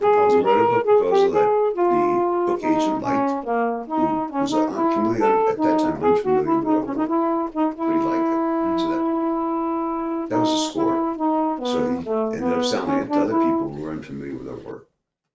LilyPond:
\new Staff \with { instrumentName = "saxophone" } { \time 4/4 \tempo 4 = 140 gis'4 ais'4 gis'8 g'8 gis'4 | f'2 dis'4 cis'4 | ais4 dis'4 cis'8 dis'8 e'4 | a'4 dis'4 gis'8 fis'8 e'8 dis'8 |
cis'16 dis'16 e'4 dis'8 e'2~ | e'1 | dis'4 e'4 dis'4 b4 | a4 b4 cis'8 d'8 e'4 | }